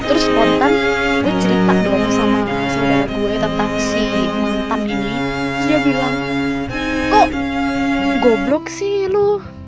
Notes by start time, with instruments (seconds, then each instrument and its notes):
0.00 cello C4, viola D#4, violin G#4 D#5
0.62 viola C#4, cello C#4, violin F5
1.24 cello F#3, violin A#4 D#5
1.84 cello G#3, viola C4, violin G#4
2.46 cello C#3, viola C#4, violin F5
3.06 cello G#3, viola C4, violin D#5
4.87 cello C#3, viola C#4, violin F5
6.68 cello C4, viola D#4, violin G#5
7.31 viola C#4, cello C#4, violin F5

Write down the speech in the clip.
Terus spontan gue cerita dong sama saudara gue tentang si mantan ini. Terus dia bilang kok goblok sih lu?